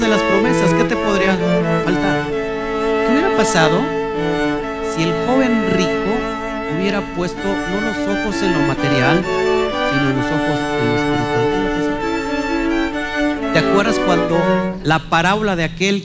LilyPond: <<
  \new Staff \with { instrumentName = "violin" } { \time 4/4 \tempo 4 = 130 cis''4 b'4 cis''4 d''8 e''8 | fis''4 e''2.~ | e''4 fis''4 e''2~ | e''1 |
fis''4. g''8 a''4 g''4 | a''4 g''4 fis''2~ | fis''2 a''4. g''8 | fis''4 e''4 d''4 cis''4 | }
  \new Staff \with { instrumentName = "violin" } { \time 4/4 a'4. gis'8 a'2~ | a'1~ | a'1~ | a'1~ |
a'2. d''4 | cis''8 d''4. a'2~ | a'1~ | a'4. g'8 fis'8 gis'8 ais'4 | }
  \new Staff \with { instrumentName = "viola" } { \time 4/4 e'2. a4 | d'4 cis'2.~ | cis'4 d'4 cis'2~ | cis'1 |
d'2 e'4 d'8 e'8 | fis'4 d'2.~ | d'2 e'8 d'8 e'4 | d'4 cis'4 d'4 fis'4 | }
  \new Staff \with { instrumentName = "cello" } { \time 4/4 a4 e4 a8 g8 f8 e8 | d4 a2.~ | a4 e8 d8 a2~ | a1 |
d'2 cis'4 b4 | a4 b8 cis'8 d'4 d4~ | d4 d'4 cis'2 | d'4 a4 b4 fis4 | }
>>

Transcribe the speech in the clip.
de las promesas. ¿Qué te podría faltar? ¿Qué hubiera pasado si el joven rico hubiera puesto no los ojos en lo material, sino en los ojos en lo espiritual? ¿Qué hubiera pasado? ¿Te acuerdas cuando la parábola de aquel